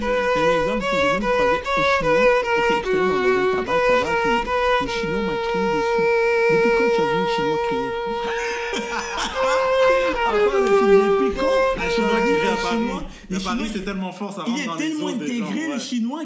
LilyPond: \new Staff \with { instrumentName = "violin" } { \time 4/4 \tempo 4 = 148 b'2 cis''4 b'4 | cis''4 b'4 ais'4 fis'4~ | fis'4 b'4 ais'4 b'4 | ais'1~ |
ais'1~ | ais'2. c''4~ | c''4 ais'8 gis'8 g'2 | c''4 ais'2. | }